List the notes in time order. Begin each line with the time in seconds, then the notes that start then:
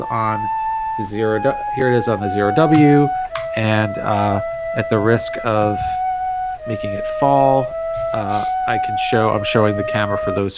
0.00 A5
1.12 G#5
2.18 F#5
3.29 E5
5.47 F#5
6.57 D#5
7.66 E5
8.20 F#5
9.29 D#5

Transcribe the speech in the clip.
on the zero. Here it is on the zero W, and uh, at the risk of making it fall, uh, I can show. I'm showing the camera for those